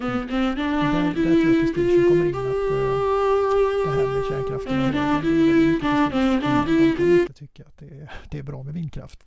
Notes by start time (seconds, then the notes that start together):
0.00 B3
0.29 C4
0.56 D4
1.15 E4
1.75 F4
2.33 G4
4.66 C4
4.92 D4
5.22 E4
5.81 D4
6.11 C4
6.41 D4
6.66 E4
6.97 F4